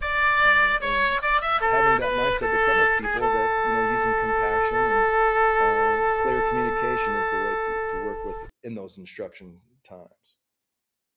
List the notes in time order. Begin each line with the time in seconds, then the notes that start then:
0.01 D5
0.81 C#5
1.22 D5
1.41 E5
1.60 A4
2.00 B4
2.41 A4
3.02 G#4
3.20 A4